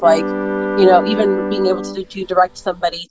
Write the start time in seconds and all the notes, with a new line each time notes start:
0.00 G3 B3 D4 G4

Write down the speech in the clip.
like you know even being able to, to direct somebody